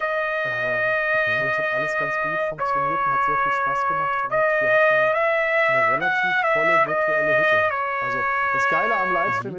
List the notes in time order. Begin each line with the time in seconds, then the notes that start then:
0.00 D#5
2.59 C#5
4.30 D#5
5.13 E5
6.00 F#5
6.43 E5
6.87 D#5
7.70 C#5